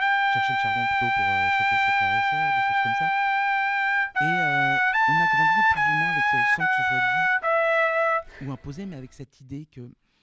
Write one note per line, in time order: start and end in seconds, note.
0.00 4.11 G5
4.14 4.93 F#5
4.93 5.75 A5
5.75 6.58 G#5
6.59 7.41 F#5
7.42 8.24 E5